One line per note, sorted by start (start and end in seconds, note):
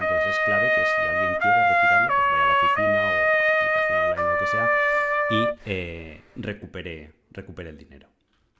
0.00 1.40 D#5
1.40 2.08 F5
2.08 2.76 C#5
2.76 4.15 D#5
4.17 5.56 D5